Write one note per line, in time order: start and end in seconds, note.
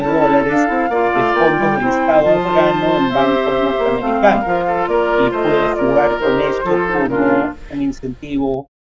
0.00 0.46 C#4
0.00 0.46 E4
0.00 0.90 A4
0.00 0.44 A5
0.46 0.66 D4
0.46 0.69 D4
0.46 1.35 F5
0.66 0.89 C4
0.66 0.89 E4
0.89 1.11 A#3
0.89 1.79 F4
0.89 1.78 D5
1.13 1.33 A3
1.33 1.55 A#3
1.33 2.23 G5
1.58 1.80 G3
1.79 2.24 C4
1.79 2.22 E4
1.79 4.41 C5
2.22 3.09 F3
2.22 3.10 F4
2.22 3.09 A5
3.09 3.76 C4
3.09 3.99 G4
3.09 3.98 E5
3.78 4.01 A#3
3.99 4.21 A3
3.99 4.43 C4
3.99 4.88 F5
4.21 4.43 G3
4.41 4.87 F3
4.41 6.22 F4
4.41 4.63 A#4
4.67 4.89 A4
4.87 5.31 A#3
4.87 5.31 A#4
4.87 5.32 D5
5.31 5.76 A3
5.31 5.75 C5
5.31 5.75 D#5
5.75 6.19 A#3
5.75 6.64 A#4
5.75 6.19 D5
6.19 6.63 D#3
6.19 6.64 G4
6.19 7.07 C5
6.64 7.08 F3
6.64 6.86 F4
6.64 7.08 A4
6.87 7.10 D#4
7.07 7.52 A#2
7.07 7.54 D4
7.07 7.54 F4
7.07 7.51 A#4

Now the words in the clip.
de dólares de fondos del Estado afgano en bancos norteamericanos y puede jugar con eso como un incentivo